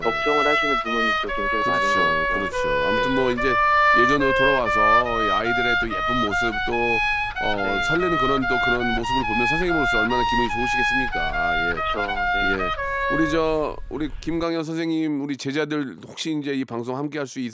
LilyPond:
\new Staff \with { instrumentName = "oboe" } { \time 4/4 \tempo 4 = 143 e''2 dis''4 cis''4~ | cis''2 b'2 | d''2 c''4 d''4 | dis''4 f''4 dis''4 f''8 fis''8 |
gis''4. fis''8 f''4 dis''4 | f''4 fis''8 ais''8 gis''4 f''4 | ais''4 gis''4. fis''8 f''4 | dis''8 f''16 fis''16 f''4 dis''8 cis''4. | }